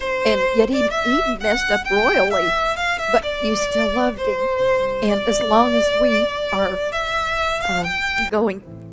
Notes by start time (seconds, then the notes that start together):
0.00 C5
0.72 D5
0.90 E5
1.40 F#5
1.84 G5
2.30 E5
2.76 F5
2.98 E5
3.23 D5
4.17 C5
5.09 D5
6.91 E5
7.60 F5
7.83 G5